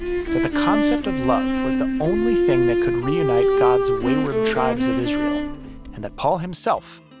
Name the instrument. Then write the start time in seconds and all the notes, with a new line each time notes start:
viola
0.00 F4
0.27 E4
0.52 D4
1.02 C4
2.05 F4
3.02 G4
4.02 C4
4.31 A3
4.55 A#3
4.76 C4
5.04 D4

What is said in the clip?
that the concept of love was the only thing that could reunite God's wayward tribes of Israel, and that Paul himself